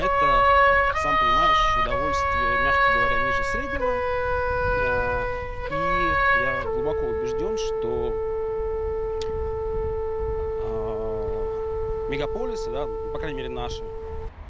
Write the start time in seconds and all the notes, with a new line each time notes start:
0.00 C#5
0.94 D#5
1.89 C#5
3.79 B4
5.70 C#5
6.65 A4